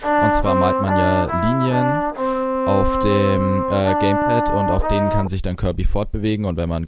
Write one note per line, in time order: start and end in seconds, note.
0.03 0.43 D4
0.43 0.86 C4
0.88 1.27 D4
1.27 1.70 E4
1.71 2.14 D4
2.15 3.83 C4
3.83 4.79 D4
4.82 5.25 D#4